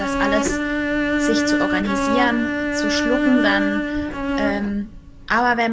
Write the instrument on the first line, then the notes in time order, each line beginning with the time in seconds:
cello
0.00 C#4
0.48 D4
1.86 C#4
2.27 D4
4.13 C#4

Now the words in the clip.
das alles sich zu organisieren, zu schlucken, dann ähm, aber wenn